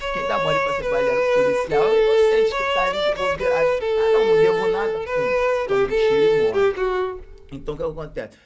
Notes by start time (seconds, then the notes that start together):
0.00 C#5
0.82 B4
1.70 A4
2.51 C#5
2.93 D5
3.16 C#5
3.39 B4
3.80 A4
5.06 B4
5.67 G4
5.89 A4
6.53 G4
6.76 F#4